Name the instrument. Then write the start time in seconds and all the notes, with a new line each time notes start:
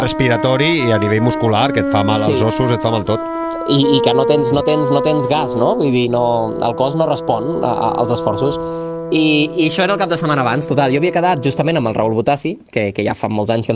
bassoon
0.00 D#4
0.77 E4
1.15 D#4
1.53 C#4
2.29 D#4
3.05 E4
3.80 A#3
4.56 B3
5.31 B2
6.08 E3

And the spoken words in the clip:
respiratori i a nivell muscular, que et fa mal als Sí. ossos, et fa mal tot. I, i que no tens, no, tens, no tens gas, no? Vull dir, no, el cos no respon a, a, als esforços. I, I això era el cap de setmana abans, total. Jo havia quedat justament amb el Raül Botassi, que, que ja fa molts anys que